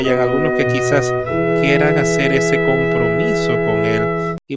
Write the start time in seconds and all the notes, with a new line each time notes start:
0.00 B3 F#4 B4 D#5
0.65 B2
1.25 E3 G#4 E5